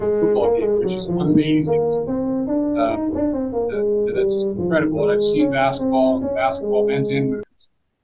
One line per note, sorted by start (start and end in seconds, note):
0.00 0.39 G#3
0.42 0.60 A#3
0.60 0.81 G#3
0.83 1.04 F#3
1.08 1.24 F3
1.24 1.65 D#3
1.66 2.06 A#3
2.06 2.47 C4
2.47 2.88 D4
2.89 3.10 D#4
3.14 3.32 D4
3.32 3.53 C4
3.53 3.71 A#3
3.71 4.12 G#3
4.14 4.55 G3
4.57 4.75 F3
4.75 4.95 D#3
4.96 5.38 G#3
5.38 5.79 C#4
5.79 6.20 C4
6.21 6.61 C#4
6.61 7.43 G#3